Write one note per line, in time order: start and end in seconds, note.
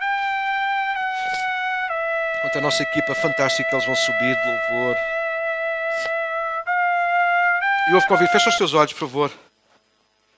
0.00 0.95 G5
0.95 1.89 F#5
1.89 6.65 E5
6.66 7.61 F5
7.61 8.08 G5
8.11 8.58 F5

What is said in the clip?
Enquanto a nossa equipa fantástica, eles vão subir de louvor. E houve convite. Fecha os teus olhos, por favor.